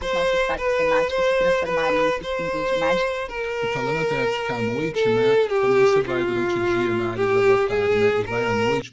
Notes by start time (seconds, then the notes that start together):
0.02 C5
0.57 B4
1.09 C5
1.65 B4
2.22 C5
3.28 A#4
4.94 A4
5.49 G4
6.06 F4
7.16 G4
7.69 G#4
8.26 A#4